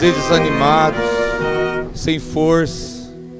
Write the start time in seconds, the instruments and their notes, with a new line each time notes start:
0.00 double bass C4, cello G4, trumpet C5, violin D#5
0.28 double bass A#3
0.48 double bass A3, cello F4
0.92 double bass A#3, trumpet A#4, violin D5
1.38 double bass D#3, cello F#4, violin D#5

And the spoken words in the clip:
vezes desanimados, sem força.